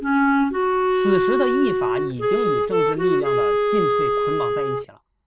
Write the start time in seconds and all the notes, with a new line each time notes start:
0.00 C#4
0.50 F#4
2.18 G#4
2.69 A4
2.96 F#4
3.21 G#4